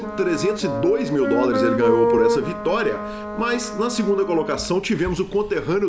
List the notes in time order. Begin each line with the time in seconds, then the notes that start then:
0.00 G#3
0.59 C#3
1.19 C#4
1.51 C4
1.79 A#3
2.40 G#3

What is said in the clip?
302 mil dólares ele ganhou por essa vitória. Mas na segunda colocação tivemos o conterrâneo